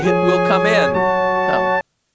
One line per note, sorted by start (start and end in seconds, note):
0.00 0.90 F3
0.00 0.94 G#4
0.00 1.81 C#5
0.00 0.92 G#5
0.93 1.81 F#3
0.93 1.81 F#4
0.93 1.81 A5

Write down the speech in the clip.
we'll come in. Oh,